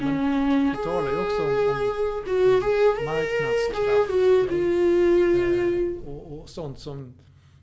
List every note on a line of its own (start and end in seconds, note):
0.00 0.74 C#4
0.74 2.24 G#4
2.26 2.61 F#4
2.61 2.97 G#4
2.97 3.72 A#4
3.73 4.08 G#4
4.08 4.46 F#4
4.49 5.99 F4